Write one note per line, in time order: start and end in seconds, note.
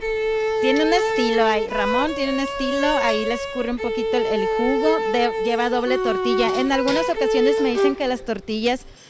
0.00 1.68 A4
1.68 2.06 B4
2.06 3.74 C#5
3.77 5.85 A4
5.85 6.69 F#4
6.71 7.13 B4
7.15 7.74 A4
7.74 7.95 G4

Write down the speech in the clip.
Tiene un estilo ahí, Ramón tiene un estilo, ahí le escurre un poquito el, jugo, lleva doble tortilla. En algunas ocasiones me dicen que las tortillas